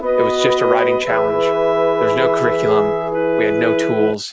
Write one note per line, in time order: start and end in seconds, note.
0.00 1.03 B3
0.00 1.04 F#4
0.00 2.61 B4
0.00 1.05 D#5
1.04 4.15 E3
1.04 3.11 G#4
1.04 3.12 E5
2.61 4.15 G#4
3.12 4.15 E4
3.12 4.15 B4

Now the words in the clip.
It was just a writing challenge. There was no curriculum. We had no tools.